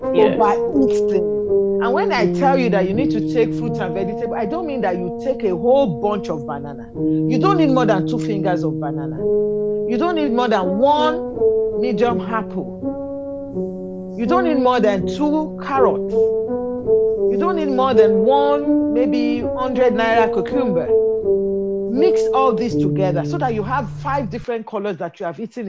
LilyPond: \new Staff \with { instrumentName = "tuba" } { \time 4/4 \tempo 4 = 82 c'8 ais8 gis4 g4 f4 | dis4 ais2.~ | ais4. dis2~ dis8~ | dis8 gis2 cis'8 b8 a8 |
gis8 fis4 cis'4 fis4 b8~ | b8 fis4 g8 a8 b8 a8 g8~ | g8 a4 d'4 cis'8 b8 ais8 | b8 a8 g4 a4 d4 | }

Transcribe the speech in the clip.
Yes. overeat things. And when I tell you that you need to take fruit and vegetable, I don't mean that you take a whole bunch of banana. You don't need more than two fingers of banana. You don't need more than one medium apple. You don't need more than two carrots. You don't need more than one, maybe 100 naira cucumber. Mix all this together so that you have five different colors that you have eaten